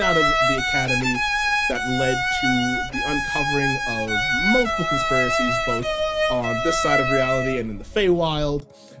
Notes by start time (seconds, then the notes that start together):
0.00 E5
0.57 F#5
0.87 G#5
1.03 A5
1.14 G#5
1.74 F#5
2.93 G#5
4.07 F#5
4.65 E5
5.82 D#5
6.43 E5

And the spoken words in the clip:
out of the academy that led to the uncovering of multiple conspiracies both on this side of reality and in the Feywild.